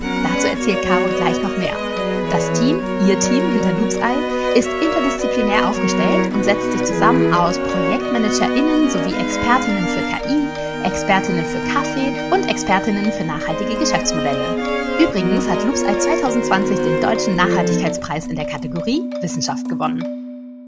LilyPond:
<<
  \new Staff \with { instrumentName = "violin" } { \time 4/4 \tempo 4 = 107 fis''4 cis''4 dis''2 | cis''2.~ cis''16 dis''8.~ | dis''16 e''4 dis''4 cis''4 b'8.~ | b'4~ b'16 cis''4 dis''4.~ dis''16~ |
dis''16 f''2 g''4.~ g''16~ | g''1 | dis''2 f''4 dis''4 | cis''4 c''2. | }
  \new Staff \with { instrumentName = "violin" } { \time 4/4 ais'8 b'8 cis''2 b'4~ | b'4 ais'2~ ais'16 b'8.~ | b'16 cis''4 b'4 ais'4 fis'8.~ | fis'16 gis'4 fis'2~ fis'8.~ |
fis'16 b'4 ais'2~ ais'8.~ | ais'1 | c''4 dis''4 cis''8 c''8 ais'4~ | ais'2. a'4 | }
  \new Staff \with { instrumentName = "viola" } { \time 4/4 cis'4 fis'2 gis'4~ | gis'4 fis'2.~ | fis'2~ fis'8. e'8 dis'8.~ | dis'16 e'4 cis'4 b4. cis'16~ |
cis'16 dis'4 d'4 dis'4.~ dis'16~ | dis'1~ | dis'4 gis'2 fis'4 | f'4 fis'2 f'8 dis'8 | }
  \new Staff \with { instrumentName = "cello" } { \time 4/4 fis8 gis8 ais8 fis8 b8 ais8 gis8 fis8 | e4 fis2~ fis16 b8.~ | b16 ais4 b4 fis4 b,8.~ | b,16 e4 ais4 b4. ais16~ |
ais16 gis4 ais4 dis4.~ dis16~ | dis1 | gis4 c'4 cis'4 fis8 gis8 | ais4 dis2 f4 | }
>>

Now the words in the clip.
Dazu erzählt Caro gleich noch mehr. Das Team, Ihr Team hinter LoopsEye, ist interdisziplinär aufgestellt und setzt sich zusammen aus ProjektmanagerInnen sowie Expertinnen für KI, Expertinnen für Kaffee und Expertinnen für nachhaltige Geschäftsmodelle. Übrigens hat LoopsEye 2020 den Deutschen Nachhaltigkeitspreis in der Kategorie Wissenschaft gewonnen.